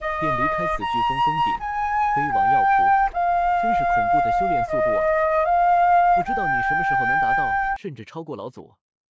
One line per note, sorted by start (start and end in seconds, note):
0.00 0.78 D#5
0.80 1.58 A#5
1.59 2.31 G#5
2.31 3.09 G5
3.13 4.68 F5
4.68 5.45 D#5
5.45 6.23 F5
6.25 7.76 G5